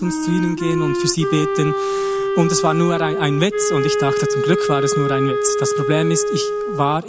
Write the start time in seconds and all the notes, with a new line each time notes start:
0.00 D#4
0.56 F4
1.19 G4
3.49 G#4